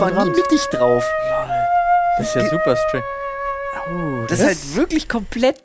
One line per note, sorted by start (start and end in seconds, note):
0.00 0.71 C#5
0.71 1.45 D#5
1.47 2.21 F5
2.21 2.94 D#5
2.94 4.42 C#5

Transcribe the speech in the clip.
war mit nie mittig drauf. Das ist ja super strange. Oh, Das ist halt wirklich komplett